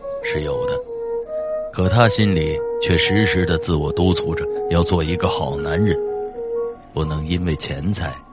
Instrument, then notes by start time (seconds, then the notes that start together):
horn
0.00 C#5
0.22 A#4
0.41 B4
0.85 A#4
1.26 D#5
1.77 C#5
1.96 B4
2.17 A#4
3.71 G#4
5.05 A#4
5.44 G#4
6.34 A#4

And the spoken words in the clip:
是有的，可他心里却时时的自我督促着要做一个好男人，不能因为钱财